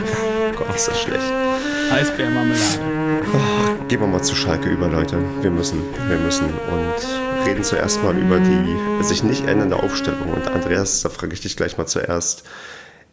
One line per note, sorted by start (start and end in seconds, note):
0.00 0.54 A3
0.54 1.08 A#3
1.09 1.61 C4
1.61 2.15 D4
2.16 2.69 D#4
2.69 3.23 D#3
3.25 3.76 G#3
3.76 5.92 C#3
5.97 6.49 C#4
6.49 7.01 A#3
7.01 7.55 C4
7.58 7.82 A#3
7.82 8.09 G#3
8.12 8.65 F#3
8.65 9.17 G#3
9.17 9.71 C#3
9.77 10.28 C#4
10.28 10.82 C4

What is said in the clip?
oh Gott, ist das schlecht. Eisbärmarmelade. Gehen wir mal zu Schalke über, Leute. Wir müssen, wir müssen. Und reden zuerst mal über die sich nicht ändernde Aufstellung. Und Andreas, da frage ich dich gleich mal zuerst.